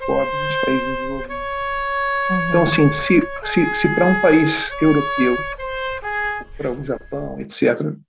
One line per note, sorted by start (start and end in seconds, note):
0.00 1.28 C5
1.28 3.42 C#5
3.42 4.69 G#4
4.69 5.55 C#5
5.58 6.01 C5
6.02 6.45 G#4